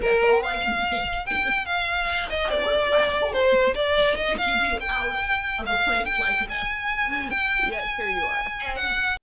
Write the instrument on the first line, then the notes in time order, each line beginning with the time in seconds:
violin
0.01 A#4
0.43 F5
1.26 G5
1.65 F5
2.29 D#5
2.50 D5
3.32 C5
3.75 D5
4.16 D#5
4.37 F5
4.80 G5
5.66 F5
6.05 G5
6.49 G#5
7.29 G5
7.71 G#5
8.75 F#5